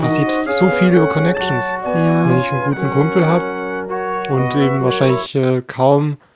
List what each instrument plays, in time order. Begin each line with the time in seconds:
0.00 tuba D#4, trombone F#4, horn A#4, trumpet D#5
0.25 horn C5
0.44 tuba C#4, trombone G#4, horn C#5, trumpet F5
0.69 tuba B3
0.90 tuba A3, trombone C#4, trumpet F#5
1.15 tuba G#3
1.33 tuba F#3, trombone F#4, trumpet A5
1.81 tuba B3, horn D5, trumpet G#5
2.26 tuba C#4, trombone F4, horn C#5
2.50 horn B4
2.71 tuba F#3, trombone C#4, horn A#4, trumpet F#5
3.88 trombone F#4, trumpet C#5
4.35 tuba B3, horn B4, trumpet D#5
4.59 trumpet E5
4.79 tuba F#3, horn A#4
4.85 trumpet C#5
5.05 trombone E4